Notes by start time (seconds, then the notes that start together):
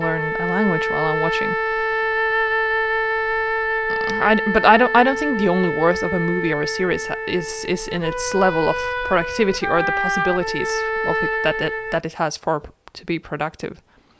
0.00 A4
8.01 B4
9.61 G4
10.39 A4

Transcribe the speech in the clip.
learn a language while I'm watching? I, but I don't I don't think the only worth of a movie or a series is is in its level of productivity or the possibilities of it that it that it has for to be productive.